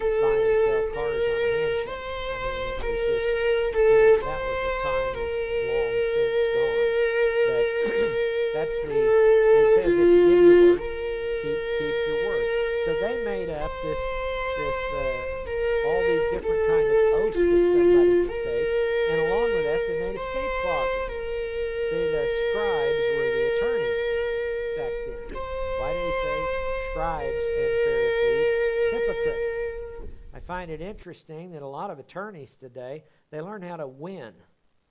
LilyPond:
\new Staff \with { instrumentName = "viola" } { \time 4/4 \tempo 4 = 64 a'4 ais'4 c''4 ais'4 | a'8 c''4 ais'2~ ais'8~ | ais'4. a'4 f'4 ais'8~ | ais'2~ ais'8 c''4.~ |
c''8 ais'4 a'4 f'4 ais'8~ | ais'4. c''4 ais'4.~ | ais'2. c''4~ | c''4 ais'2. | }